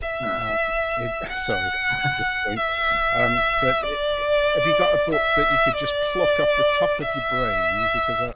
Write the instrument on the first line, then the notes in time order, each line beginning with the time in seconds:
violin
0.02 E5
1.29 F#5
2.56 E5
3.82 D5
5.12 E5
5.73 D5
7.01 E5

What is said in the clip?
ah. um, it, sorry, um, but it, have you got a book that you could just pluck off the top of your brain? Because I,